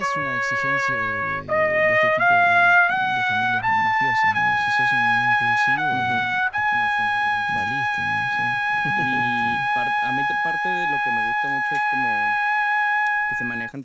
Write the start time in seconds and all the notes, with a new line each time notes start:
0.00 C#5
1.48 D#5
2.19 F5
2.89 F#5
3.62 A5
4.34 G#5
5.77 F#5
6.52 G#5